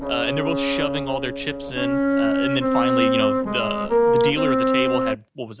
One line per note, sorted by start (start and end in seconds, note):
0.00 1.71 C#3
1.74 2.59 C#4
2.59 3.44 C4
3.44 3.87 G#3
3.88 4.31 A#3
4.35 5.15 C4